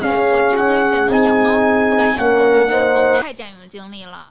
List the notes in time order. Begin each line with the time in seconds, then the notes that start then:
0.00 C#4 G#4 F5
0.56 F#5
1.08 C4 D#4 G#5
2.16 A#3 C#4 A#4 F#5
2.68 D#4 C5